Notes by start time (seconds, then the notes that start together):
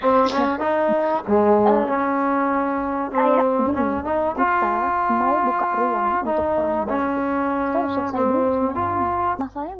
0.01 C4
0.31 C#4
0.59 D#4
1.27 G#3
1.87 C#4
3.11 C4
3.73 C#4
4.04 D#4
4.38 F4
6.25 D#4
6.88 C#4
8.13 C4
8.74 F4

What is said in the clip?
Nah uh, kayak gini kita mau buka ruang untuk orang baru kita harus selesai dulu sama yang lama. Masalahnya